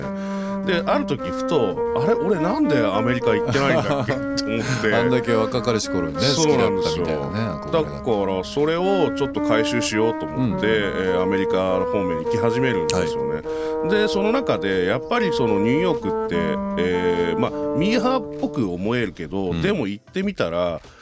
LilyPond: \new Staff \with { instrumentName = "bassoon" } { \time 4/4 \tempo 4 = 103 g2 c'4 ais4 | dis'8 d'8 c'8 ais8 gis4 cis'4 | gis8 ais8 c'8 gis8 cis'8 c'8 ais4 | gis2. cis'4 |
d'4 dis'4 fis8 gis8 ais4 | b4 ais2 dis4~ | dis2 ais4. a8 | g4 a4 d2 | }